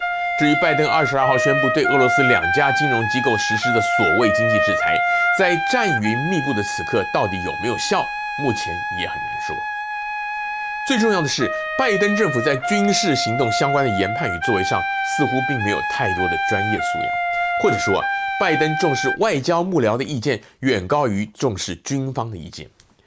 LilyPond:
\new Staff \with { instrumentName = "trumpet" } { \time 4/4 \tempo 4 = 100 f''2 dis''4 f''4 | g''4 gis''4 f''4 dis''4 | f''4 g''4 gis''2~ | gis''1~ |
gis''2. dis''4~ | dis''4 f''2. | g''2 gis''4 g''4 | f''2 g''2 | }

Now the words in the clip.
至于拜登二十二号宣布对俄罗斯两家金融机构实施的所谓经济制裁，在战云密布的此刻，到底有没有效？目前也很难说。最重要的是，拜登政府在军事行动相关的研判与作为上，似乎并没有太多的专业素养，或者说，拜登重视外交幕僚的意见远高于重视军方的意见。